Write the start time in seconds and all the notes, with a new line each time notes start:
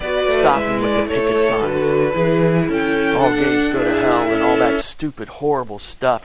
0.00 B3 F#4 B4 D5
0.26 A3
0.52 G#3 E4 E5
0.81 D5
1.07 A3 A4 C#5
1.60 D3 F#4 B4
2.12 E3 E4 G#4
2.67 C#4 A4 G5
3.19 D4 F#5
3.73 E4 G#4
3.79 E5
4.29 C#4 A4